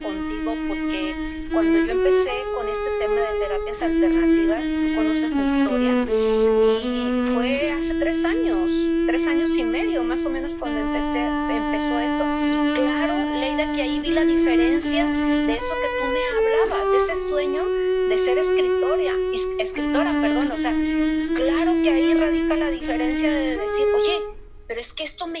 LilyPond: \new Staff \with { instrumentName = "viola" } { \time 4/4 \tempo 4 = 79 dis'2 e'8 fis'8 gis'4~ | gis'4 e'4 dis'4 cis'8 b8 | a4 b4 e'2~ | e'2 d'2~ |
d'2~ d'8 e'4 d'8~ | d'8 b'4 a'8 g'8 fis'4.~ | fis'2 d'4 dis'4 | e'2 dis'4 gis'4 | }